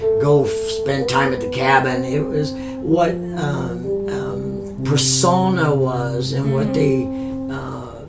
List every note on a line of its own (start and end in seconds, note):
0.00 0.93 A3
0.97 1.90 B3
1.90 2.85 C4
2.88 3.82 F3
3.82 4.77 G3
4.77 6.65 C3
6.65 7.60 C4